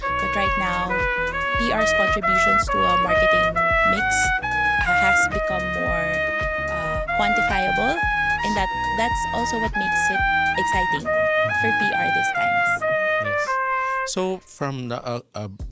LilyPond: \new Staff \with { instrumentName = "trumpet" } { \time 4/4 \tempo 4 = 136 cis''2 b'4 cis''4 | dis''4 e''4 cis''4 dis''4 | e''4 fis''4 gis''4 f''4 | dis''1 |
f''4 g''4 gis''4 ais''4~ | ais''2 gis''4 g''4 | ais''4 dis''4 gis''4 g''4 | f''4 dis''4 d''8 c''4. | }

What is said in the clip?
But right now PR's contributions to a marketing mix uh, has become more uh, quantifiable. And that that's also what makes it exciting for PR these times. Yes. So, from the uh, uh,